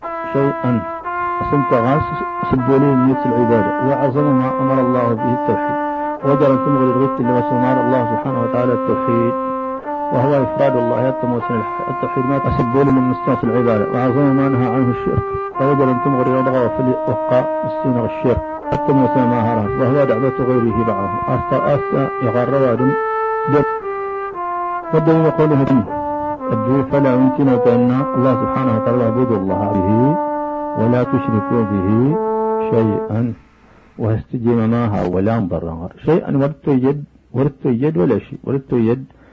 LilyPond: \new Staff \with { instrumentName = "trombone" } { \time 4/4 \tempo 4 = 58 e'4 f'4. e'8 d'4 | c'4 d'4 c'4 d'4 | c'4. d'8 dis'4 f'4~ | f'4 g'2 f'4 |
dis'2 d'4 g'4 | f'4 g'4 a'4 g'8 f'8 | e'4 d'8 c'8 d'8 b8 c'4~ | c'8 d'4. cis'4 a4 | }